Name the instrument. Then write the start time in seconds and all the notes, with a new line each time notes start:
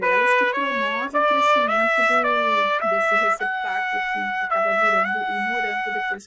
trumpet
0.01 B4
0.53 C#5
1.13 D5
1.67 E5
2.23 D5
2.80 E5
3.39 F#5
4.50 E5
5.04 F#5